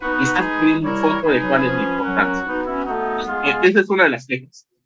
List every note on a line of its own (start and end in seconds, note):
0.00 0.40 B3
0.00 0.82 D#4
0.00 0.37 F#4
0.00 0.81 B4
0.37 0.81 G#3
0.37 0.78 G#4
0.82 1.23 G3
0.82 1.23 E4
0.82 1.23 A#4
0.82 1.23 C#5
1.23 1.42 G#3
1.23 1.64 D#4
1.23 2.02 G#4
1.23 2.01 B4
1.42 1.62 F#3
1.62 2.03 F3
1.62 2.45 C#4
2.01 2.46 F#3
2.01 2.64 F#4
2.01 2.42 A#4
2.45 2.86 B3
2.45 2.66 D#4
2.45 3.27 F#4
2.65 2.87 C#4
2.65 2.84 E4
2.84 3.25 A3
2.84 3.66 B3
2.84 3.25 D#4
3.25 3.66 G#3
3.25 3.66 F4
3.25 3.66 G#4